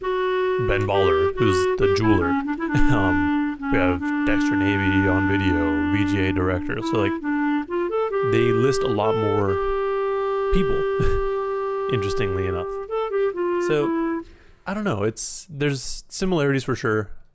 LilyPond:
\new Staff \with { instrumentName = "clarinet" } { \time 4/4 \tempo 4 = 135 fis'2 g'4 fis'4 | g'8 e'8 cis'8 d'16 e'16 d'2 | cis'4 d'2.~ | d'2.~ d'16 e'8.~ |
e'16 d'4 f'8 a'8 g'4.~ g'16~ | g'16 a'4 g'2~ g'8.~ | g'1~ | g'4 a'8 g'8 f'4 e'4 | }